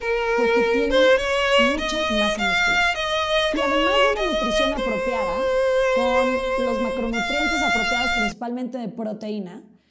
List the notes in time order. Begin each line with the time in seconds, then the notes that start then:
0.01 A#4
0.90 C5
1.17 C#5
1.78 D#5
2.38 F5
2.94 D#5
3.56 C#5
4.16 D#5
4.76 C5
7.12 F5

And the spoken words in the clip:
porque tiene mucha masa muscular. Y además de una nutrición apropiada, con los macronutrientes apropiados principalmente de proteína,